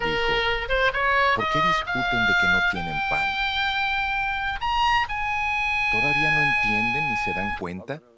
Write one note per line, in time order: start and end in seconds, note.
0.00 0.68 A#4
0.68 0.91 C5
0.93 1.38 C#5
1.38 1.84 D#5
1.86 2.75 F5
2.75 4.59 G5
4.60 5.06 A#5
5.09 7.61 G#5